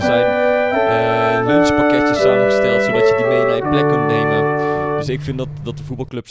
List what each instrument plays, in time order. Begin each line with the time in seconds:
0.00 tuba B3, trombone B4, horn D5, trumpet G5
0.70 tuba C#4, trombone A4, horn E5
1.44 tuba D4, horn D5, trumpet F#5
2.15 tuba G3, trombone B4, trumpet E5
2.90 tuba A3, trombone A4, horn C#5
3.24 trombone G4
3.60 tuba D3, trombone F#4, horn A4, trumpet D5